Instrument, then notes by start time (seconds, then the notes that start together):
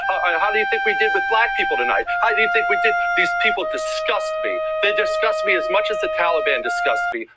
clarinet
0.00 G5
2.05 F5
3.59 D#5
6.63 F5